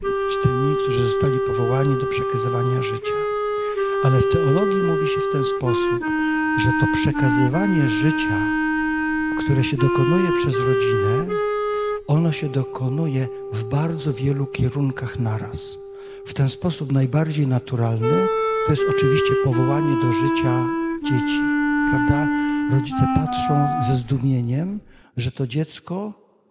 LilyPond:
\new Staff \with { instrumentName = "clarinet" } { \time 4/4 \tempo 4 = 80 g'1 | gis'4 g'2~ g'8 f'8 | dis'4. d'8 dis'2~ | dis'4 f'4 g'4 gis'4 |
g'1~ | g'1 | a'4 g'4 e'2 | d'2~ d'8 c'8 b4 | }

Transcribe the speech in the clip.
tymi, którzy zostali powołani do przekazywania życia. Ale w teologii mówi się w ten sposób, że to przekazywanie życia, które się dokonuje przez rodzinę, ono się dokonuje w bardzo wielu kierunkach naraz. W ten sposób najbardziej naturalny to jest oczywiście powołanie do życia dzieci. Prawda? Rodzice patrzą ze zdumieniem, że to dziecko